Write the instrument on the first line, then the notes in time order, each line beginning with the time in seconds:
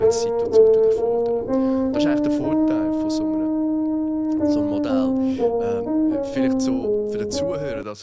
tuba
0.00 A#3
0.51 A3
0.96 A#3
1.47 C4
1.93 D4
2.43 D#4
4.39 D4
4.88 C4
5.38 A#3
5.85 D#4
6.11 C#4
6.34 C4
6.81 G#3
7.32 C#4